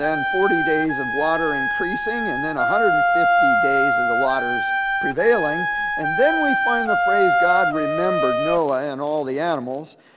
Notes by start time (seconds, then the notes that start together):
0.00 G5
0.88 G#5
2.57 F5
4.27 G5
5.17 G#5
6.02 G5
6.86 F5
7.71 D#5